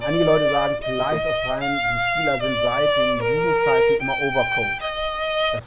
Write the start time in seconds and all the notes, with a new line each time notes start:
0.00 D5
0.81 D#5
1.60 F5
2.40 D5
3.20 A#4
3.99 G5
4.80 D#5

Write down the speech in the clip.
einige Leute sagen, vielleicht okay. Australien, die Spieler sind seit den Jugendzeiten immer overcoached. Das